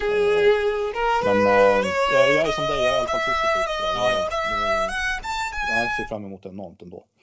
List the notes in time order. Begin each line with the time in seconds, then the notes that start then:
0.00 G#4
0.93 A#4
1.22 B4
1.82 C#5
2.44 D#5
3.07 E5
3.66 D#5
4.30 E5
4.88 F#5
5.23 A5
5.52 G#5